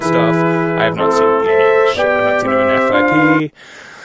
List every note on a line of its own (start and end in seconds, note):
0.00 0.97 E3
0.00 0.96 E4
0.00 0.98 G#4
0.00 0.96 B4
0.96 1.94 A3
0.96 1.44 C4
0.96 1.47 E4
0.96 1.47 A4
1.44 1.93 A4
1.44 1.95 C5
1.44 1.95 E5
1.95 2.42 B3
1.95 2.93 G4
1.95 2.43 D5
1.95 2.46 G5
2.42 2.90 C4
2.42 3.15 C5
2.42 2.93 E5
2.90 3.39 D4
2.90 3.40 F4
2.90 3.40 F5
3.15 3.39 B4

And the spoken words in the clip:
stuff. I have not seen any of this shit. I've not seen him in FIP.